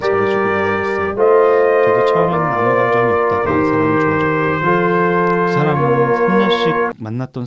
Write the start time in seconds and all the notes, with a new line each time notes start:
0.00 G3 G4 A#4 D5
1.13 A3 F4 C5 D#5
2.29 A#3 A#4 D5
2.62 C5
2.87 A#4
3.45 D#3 G4 C5
4.61 F3 F4 A4
5.74 A#3 A#4 C#5